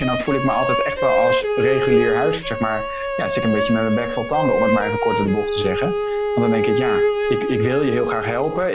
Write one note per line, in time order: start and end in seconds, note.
0.00 0.24 D#5
0.26 0.96 C#5
0.96 1.42 C5
1.42 2.38 G#4
2.42 4.33 C#5
4.33 4.80 C5
4.80 5.27 A#4
5.27 8.63 G#4